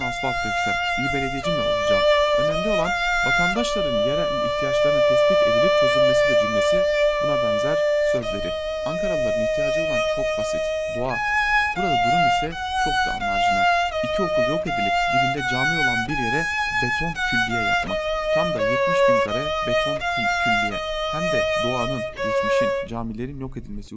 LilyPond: \new Staff \with { instrumentName = "violin" } { \time 4/4 \tempo 4 = 84 f''2 d''4. dis''8 | f''4 d''2.~ | d''2.~ d''8 dis''8~ | dis''2.~ dis''8 gis''8~ |
gis''8 f''4 fis''4 f''4 dis''8~ | dis''8 f''4 fis''4 gis''4. | fis''8 f''8 dis''4 cis''4 dis''4 | f''4 dis''2 cis''4 | }